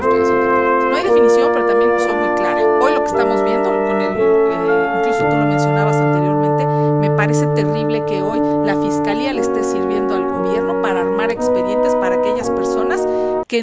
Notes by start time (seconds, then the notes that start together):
0.00 A3 C4 F4 C5
1.02 A#3 D5
2.09 D4
2.56 A3
3.10 G3 A#4 E5
4.15 A3 C#4 A4
4.67 F5
5.19 D3 D4
6.22 F#5
8.29 D4
9.31 A#3 C#4 F#4
10.34 F#3 A#4
11.35 B3 D#4 B4
12.42 A#3 C#4 F#4
12.95 D#4